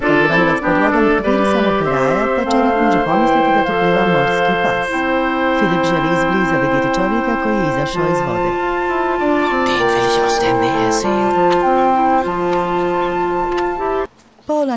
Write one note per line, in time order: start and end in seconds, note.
0.00 0.28 D4
0.00 0.29 F4
0.00 0.61 A4
0.00 1.83 D5
0.28 0.59 C4
0.28 0.59 E4
0.60 0.92 B3
0.60 1.21 D4
0.60 0.90 G4
0.90 1.22 A3
0.90 1.21 A4
1.22 1.83 G3
1.22 2.42 G4
1.22 1.84 B4
1.83 2.45 C4
1.83 9.19 C5
1.83 2.45 E5
2.42 3.06 A3
2.42 2.72 C4
2.42 3.07 F5
2.73 3.04 D4
3.06 3.66 E3
3.06 3.68 E4
3.06 3.64 G5
3.64 4.88 F3
3.64 4.88 A4
3.64 4.86 F5
4.88 7.92 C4
4.88 7.93 E4
4.88 7.93 G5
7.92 8.53 F3
7.92 10.38 F4
7.92 9.77 A5
8.58 8.88 F4
8.88 9.19 E4
9.19 9.49 D4
9.19 10.41 D5
9.49 9.77 C4
9.77 10.69 A#3
9.77 11.00 G5
10.41 11.01 E4
10.41 14.06 C5
10.72 11.02 A3
11.01 11.32 G3
11.01 11.93 F4
11.01 11.62 A5
11.34 11.63 F3
11.62 12.25 C4
11.62 12.23 G5
11.93 12.21 E4
12.21 13.47 F3
12.21 13.74 F4
12.21 14.06 A5
13.48 13.78 F4
13.76 14.06 E4
13.76 14.06 G4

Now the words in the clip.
kad je ronilac pod vodom, viri samo peraja, pa čovjek može pomisliti da to pliva morski pas. Filip želi izbliza vidjeti čovjeka koji je izašao iz vode. Den will ich aus der Nähe sehen. Paula